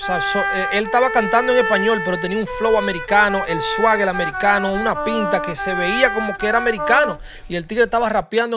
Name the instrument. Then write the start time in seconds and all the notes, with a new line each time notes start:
oboe
0.00 G4
0.83 A4
2.45 B4
3.07 A4
3.27 G4
3.47 A4
4.12 G4
4.32 F#4
4.72 G4
4.92 D4
5.56 G4
6.38 F#4
6.76 D4